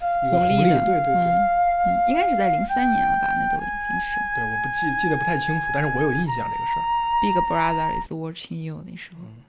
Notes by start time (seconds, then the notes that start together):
0.00 F5
2.67 G5
3.57 G#5
6.26 A#5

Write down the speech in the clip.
一个红利的，对对对、嗯嗯，应该是在零三年了吧？那都已经是对，我不记记得不太清楚，但是我有印象这个事儿。Big Brother is watching you 那时候。